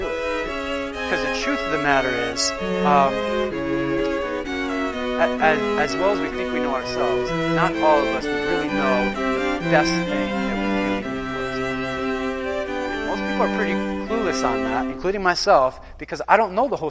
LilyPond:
<<
  \new Staff \with { instrumentName = "violin" } { \time 4/4 \tempo 4 = 128 e''2 gis''4 e''4 | fis''4 e''8 dis''2 cis''8~ | cis''4. fis''8 e''8 dis''4 e''8~ | e''4. dis''2 e''8~ |
e''8 g''4 fis''4 g''4 e''8 | f''8 g''4 f''2 e''8~ | e''2~ e''8 d''8 g''4~ | g''2 e''2 | }
  \new Staff \with { instrumentName = "violin" } { \time 4/4 b'4 cis''4 dis''4 cis''4 | dis''4 cis''4. c''4 gis'8~ | gis'4. fis'2 gis'8~ | gis'8 fis'2 b'4.~ |
b'8 c''4 a'4 b'4 g'8~ | g'8 c''2 b'4 g'8~ | g'1 | b'2 g'2 | }
  \new Staff \with { instrumentName = "viola" } { \time 4/4 gis'1~ | gis'4. a'4 gis'8 fis'8 e'8~ | e'4 dis'8 cis'4 b4.~ | b8 cis'4 b4 fis'4 e'8~ |
e'4. d'2 c'8 | d'8 e'4 d'8 c'8 d'4 c'8~ | c'2. d'4~ | d'2 c'2 | }
  \new Staff \with { instrumentName = "cello" } { \time 4/4 e'8 dis'8 cis'4 c'4 cis'4~ | cis'4. fis4 gis4 cis8~ | cis8 cis'8 b8 ais4 b4 gis8~ | gis8 ais4 b4 b,4 e8~ |
e8 a4 d'8 c'8 g4 c'8~ | c'8 e8 f8 g2 c8~ | c4. c'4. b8 a8 | g2 c'2 | }
>>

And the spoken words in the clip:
do it. Because the truth of the matter is, um, as, as well as we think we know ourselves, not all of us would really know the best thing that we really need for ourselves. Most people are pretty clueless on that, including myself, because I don't know the whole